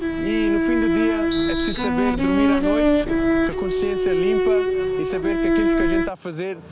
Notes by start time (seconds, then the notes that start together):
0.00 E4
1.76 B3
2.17 C#4
2.61 D4
3.08 E4
3.52 F#4
5.22 E4